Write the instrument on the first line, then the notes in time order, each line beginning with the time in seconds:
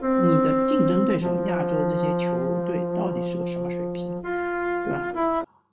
bassoon
0.00 C4
1.20 F3
4.22 F4
5.14 E4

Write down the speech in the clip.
你的竞争对手亚洲的这些球队到底是个什么水平，对吧？